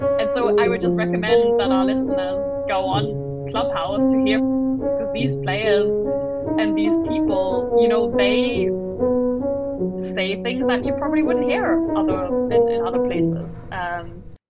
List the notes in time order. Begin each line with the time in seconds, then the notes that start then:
0.00 C#4
0.42 G#3
0.62 F#3
0.81 F3
1.28 A#3
1.64 C4
2.07 C#4
2.93 C#3
3.54 C#4
3.95 C4
4.81 C#4
5.19 C#3
5.64 G#3
6.04 C#4
6.46 D#4
6.84 E4
7.06 D#4
7.28 C#4
7.50 B3
7.70 A#3
8.12 B3
8.55 F#3
8.98 B3
9.40 C#4
9.78 F#3
10.60 B3
10.84 C#4
11.04 D#4
11.26 B3
11.66 E4
11.87 D#4
12.10 C#4
12.28 B3
12.50 A#3
12.92 B3
13.14 E3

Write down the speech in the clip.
And so I would just recommend that our listeners go on Clubhouse to hear because these players and these people, you know, they say things that you probably wouldn't hear other in, in other places. Um,